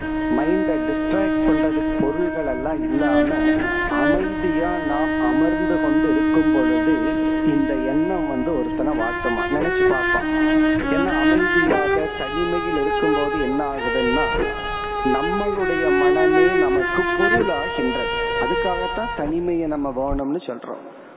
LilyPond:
\new Staff \with { instrumentName = "cello" } { \time 4/4 \tempo 4 = 100 dis'1~ | dis'4 d'8 dis'8 f'8 d'8 dis'4~ | dis'1~ | dis'2. f'4 |
fis'8 f'8 dis'4 cis'8 dis'8 f'8 g'8 | gis'2. ais'4 | gis'2 fis'2 | f'4 ais'2. | }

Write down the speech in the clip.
மைண்ட டிஸ்ட்ராக்ட் பண்றதுக்கு பொருள்கள் எல்லாம் இல்லாம அமைதியா நாம் அமர்ந்து கொண்டு இருக்கும் பொழுது இந்த எண்ணம் வந்து ஒருத்தனை வாட்டுமா? நினைச்சு பார்ப்பான் ஏன்னா அமைதியாக தனிமையில் இருக்கும்போது என்ன ஆகுதுன்னா நம்மளுடைய மனமே நமக்கு பொருளாகின்றது. அதுக்காகத்தான் தனிமையை நம்ம வேணும்னு சொல்றோம்.